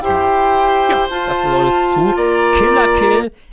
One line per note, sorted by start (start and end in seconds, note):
0.00 1.07 E4
0.00 1.09 G4
0.00 2.16 C5
0.00 1.07 G5
1.09 2.16 F4
1.09 3.24 F4
1.09 2.16 A5
2.16 3.23 A#3
2.16 3.23 D5
2.16 3.23 A#5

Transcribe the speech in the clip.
ich mal. Ja, das soll es zu Killer Kill